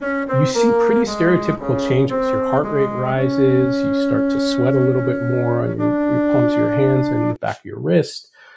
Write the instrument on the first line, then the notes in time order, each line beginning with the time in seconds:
bassoon
0.00 C#4
0.28 C4
0.54 A#3
1.05 G#3
1.59 C#3
2.08 C4
2.62 G#3
3.15 C#4
5.77 D4